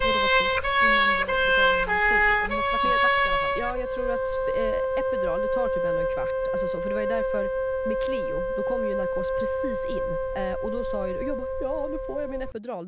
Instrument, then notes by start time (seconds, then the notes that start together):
oboe
0.00 C5
0.62 C#5
1.27 C5
1.87 G#4
2.49 C#5
3.73 C5